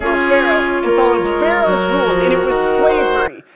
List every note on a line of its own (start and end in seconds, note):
0.00 0.82 C#4
0.00 1.62 F4
0.00 0.82 G#4
0.00 2.48 C#5
0.83 1.23 A#3
0.83 2.87 A#4
1.23 1.64 G#3
1.62 2.05 F#3
1.62 3.26 F#4
2.05 2.46 F3
2.47 3.28 D#3
2.47 3.28 F#5
2.87 3.28 C5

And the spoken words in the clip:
will, Pharaoh, and followed Pharaoh's rules. And it was slavery,